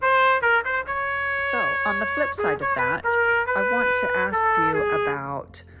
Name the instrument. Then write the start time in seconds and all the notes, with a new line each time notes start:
trumpet
0.01 C5
0.41 A#4
0.64 C5
0.86 C#5
2.38 G#4
2.60 C#5
2.77 B4
3.04 A#4
3.46 B4
4.31 A4
4.73 G#4